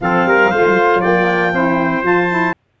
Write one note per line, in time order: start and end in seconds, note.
0.01 0.25 F3
0.01 0.53 C4
0.01 0.27 A4
0.01 1.02 F5
0.25 0.51 G3
0.25 0.50 A#4
0.50 1.02 A3
0.50 1.53 F4
0.50 1.01 C5
1.01 1.53 A#3
1.01 1.51 D5
1.01 2.04 G5
1.53 2.02 C4
1.53 2.02 E4
1.53 2.53 C5
2.02 2.53 F3
2.02 2.28 F4
2.02 2.53 A5
2.29 2.53 E4